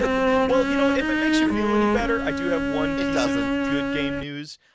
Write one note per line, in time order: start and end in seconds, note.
0.00 0.50 C4
0.50 0.99 C#4
0.99 1.49 D#4
1.49 1.99 G#3
2.00 4.23 C#4